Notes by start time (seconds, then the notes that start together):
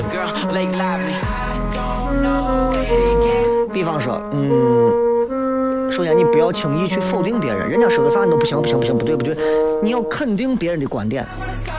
0.00 G#3
0.41 F#3
1.23 G#3
2.02 C#4
2.44 C4
2.87 A#3
3.66 G#3
4.47 A#3
5.27 C4
6.07 A#3
6.51 G#3
6.88 F#3
7.30 G#3
7.72 A#3
8.50 A#2
9.35 D#3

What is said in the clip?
比方说，嗯，首先你不要轻易去否定别人，人家说个啥你都不行不行不行不对不对，你要肯定别人的观点，